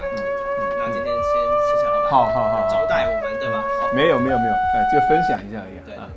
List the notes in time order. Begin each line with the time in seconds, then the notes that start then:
0.00 C#5
1.05 D5
2.15 E5
3.21 C#5
4.28 F#5